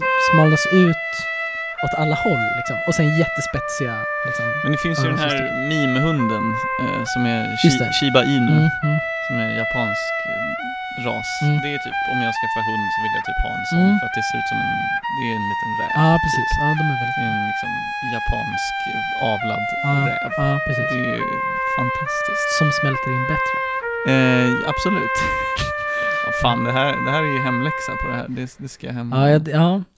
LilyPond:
\new Staff \with { instrumentName = "trumpet" } { \time 4/4 \tempo 4 = 68 c''8 d''8 e''4 f''4 e''4 | d''2 e''4 c''4 | fis''2 e''2 | fis''4. g''8 a''4 fis''4 |
g''4 ais''4 a''4 g''4 | gis''4 g''4 f''4 dis''4 | c''4 d''4 c''4 ais'4 | c''4 d''4 c''2 | }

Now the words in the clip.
smalnas ut åt alla håll liksom. Och sen jättespetsiga liksom. Men det finns ju den här meme-hunden eh, som är shi-. Shiba Inu, Mm, mm. som är japansk eh, ras. Mm. Det är typ, om jag skaffar hund så vill jag typ ha en sån, Mm. för att det ser ut som en, det är en liten räv. Ja, typ. precis. Ja, de är väldigt Det är en liksom japansk avlad ja, räv. Ja, precis. Det är ju fantastiskt. Som smälter in bättre. Eh, absolut. ja, fan, det här, det här är ju hemläxa på det här. Det, det ska jag hem Ja, jag, ja.